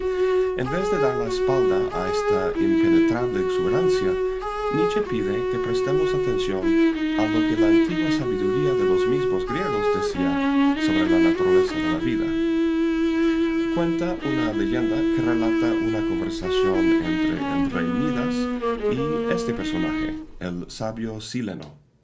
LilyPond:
\new Staff \with { instrumentName = "viola" } { \time 4/4 \tempo 4 = 95 fis'4 gis'4 fis'4 gis'4 | e'4 fis'2 gis'4 | fis'2~ fis'8 e'8 dis'4 | e'8 dis'8 fis'2 gis'4 |
cis'4 dis'8 e'8 fis'8 dis'8 e'4~ | e'2~ e'8 dis'8 e'4~ | e'2 fis'8 e'8 dis'8 cis'8 | b4. ais16 gis16 ais4 dis'4 | }